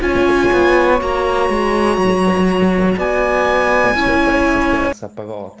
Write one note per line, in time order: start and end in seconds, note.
0.00 0.50 C#4
0.00 0.98 F4
0.00 2.96 C#5
0.00 1.00 G#5
0.52 1.00 B3
0.99 1.49 A#3
0.99 3.94 F#4
0.99 2.98 A#5
1.49 1.97 G#3
1.97 2.95 F#3
2.96 3.94 B3
2.96 3.94 D5
2.96 4.93 G#5
3.94 4.93 C#4
3.94 4.92 E4
3.94 4.93 C#5